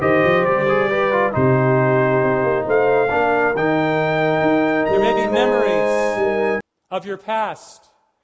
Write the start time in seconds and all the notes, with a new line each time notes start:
0.00 D#3 G4 C5 D#5
0.24 F3
0.44 G3 D5
0.68 G#4
0.89 G4 B4
1.11 F4
1.32 C3 D#4 G4 C5
2.23 C4
2.43 A#3
2.65 A3 C5 F5
3.09 A#3 D4 A#4
3.54 D#3 D#4 G5
4.41 D#4
4.85 G3 A#5
5.28 G#3 C5 G#5
6.15 G3
6.22 A#4